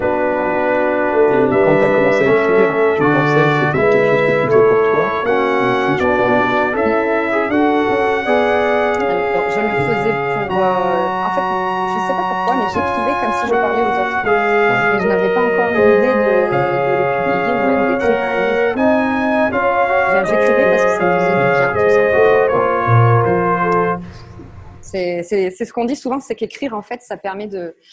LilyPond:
<<
  \new Staff \with { instrumentName = "trumpet" } { \time 4/4 \tempo 4 = 80 b'2 e''2 | d''4 e''4 cis''4 fis''4 | d''4 e''4 fis''2 | f''2 ais''2~ |
ais''4 gis''4 fis''4 f''4 | dis''2 f''2 | fis''4 gis''4 f''4 dis''4 | f''4 dis''4 cis''4 c''4 | }
  \new Staff \with { instrumentName = "horn" } { \time 4/4 fis'2 b'4 a'4~ | a'4 b'4 a'4 fis'4~ | fis'4 e'4 a'4 d''4 | cis''1~ |
cis''1~ | cis''4 c''4 cis''2~ | cis''4 dis''4 cis''4 c''4 | cis''4 c''4. ais'4 a'8 | }
  \new Staff \with { instrumentName = "trombone" } { \time 4/4 d'2. cis'4 | fis'4 e'2 cis'4 | d'4 a'8. gis'16 fis'4 gis'4~ | gis'2 fis'2~ |
fis'4 f'4 fis'4 gis'4 | ais'4 gis'2. | ais'4 dis'4 f'8 fis'8 gis'4~ | gis'4. fis'8 f'2 | }
  \new Staff \with { instrumentName = "tuba" } { \time 4/4 b4. a8 g4 a4 | d4 gis4 a4 ais4 | b4 cis'4 d'8 cis'8 b4 | cis'4 cis4 fis2~ |
fis4 cis'4 ais4 gis4 | fis4 gis4 cis4 cis'8 c'8 | ais4 c'4 cis'4 gis8 fis8 | f8 cis8 gis8 a8 ais8 ais,8 f4 | }
>>